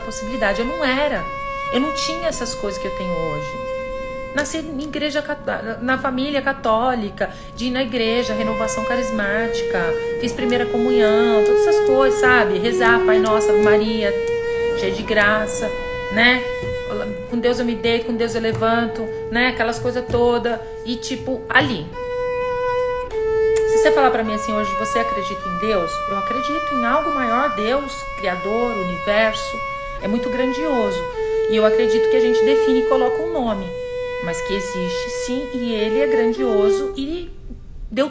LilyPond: \new Staff \with { instrumentName = "viola" } { \time 4/4 \tempo 4 = 52 c''4 cis''4 c''2 | cis''2. c''4 | ais'4 gis'2 fis'8 gis'8 | ais'4 b'2 a'4~ |
a'2. b'4 | a'4 cis''4 d''2 | cis''2 b'4 a'4~ | a'4 b'2 a'8 g'8 | }